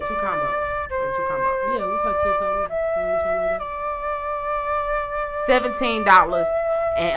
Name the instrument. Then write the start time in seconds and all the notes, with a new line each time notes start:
flute
0.00 D5
0.89 C5
1.78 D5
2.69 E5
3.59 D5
6.28 E5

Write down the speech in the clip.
two combos, like two combos. Yeah, it was like 10 something, 11 something like that. Seventeen dollars and